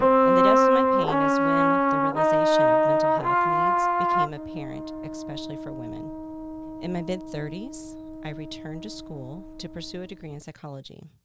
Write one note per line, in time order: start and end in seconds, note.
0.00 1.07 C4
1.10 2.14 C#4
2.14 3.21 D#4
3.22 4.29 F4
4.29 10.42 D#4